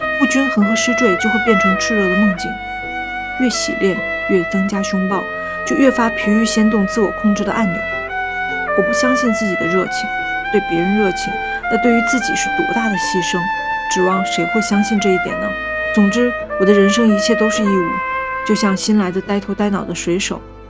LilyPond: \new Staff \with { instrumentName = "trumpet" } { \time 4/4 \tempo 4 = 102 dis''4 e''4 fis''8 e''8 dis''4 | fis''2 e''2 | dis''1~ | dis''8. e''4 fis''4 d''4 e''16~ |
e''8. fis''4 g''2 f''16~ | f''8. g''4~ g''16 a''2 | f''4 g''8 f''8 dis''2 | d''4 dis''4 c''2 | }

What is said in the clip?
不均衡和失坠就会变成炽热的梦境。越洗练，越增加凶暴，就越发疲于掀动自我控制的按钮。我不相信自己的热情，对别人热情，那对于自己是多大的牺牲？指望谁会相信这一点呢？总之，我的人生一切都是义务，就像新来的呆头呆脑的水手。